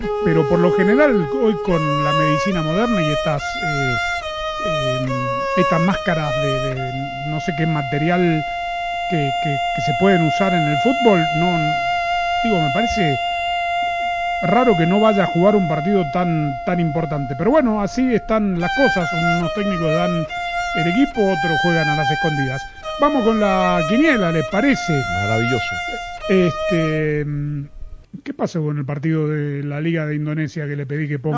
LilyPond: \new Staff \with { instrumentName = "violin" } { \time 4/4 \tempo 4 = 71 gis'2 cis''4 dis''4 | f''4 dis''4 cis''4 dis''4 | f''1~ | f''1~ |
f''1~ | f''2 g''8 f''8 dis''4 | f''4 g''2 dis''4~ | dis''4 f''2 dis''4 | }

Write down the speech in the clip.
pero por lo general hoy con la medicina moderna y estas, eh, eh, estas máscaras de, de no sé qué material que, que, que se pueden usar en el fútbol, no, digo, me parece raro que no vaya a jugar un partido tan, tan importante. Pero bueno, así están las cosas. Unos técnicos dan el equipo, otros juegan a las escondidas. Vamos con la quiniela, ¿les parece? Maravilloso. Este, mm, ¿Qué pasó con el partido de la Liga de Indonesia que le pedí que ponga?